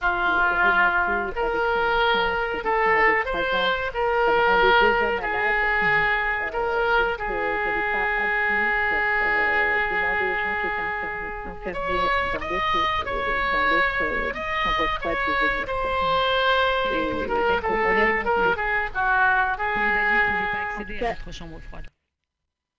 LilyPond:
\new Staff \with { instrumentName = "oboe" } { \time 4/4 \tempo 4 = 92 f'2 ais'2 | a'4 c''4 ais'2 | gis'2 ais'4 gis'4~ | gis'1~ |
gis'2 cis''4 dis''4 | cis''2 dis''4 cis''4 | c''2~ c''8 ais'8 a'4 | ais'8 gis'8 fis'4 gis'2 | }